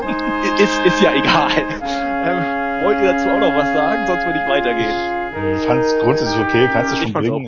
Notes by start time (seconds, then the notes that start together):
0.00 G#3 D#4 C5 G#5
1.79 C#3 C#4 G#4 F5
4.44 F4
5.31 D#3 D#4 A#4
6.24 G4
6.65 C#4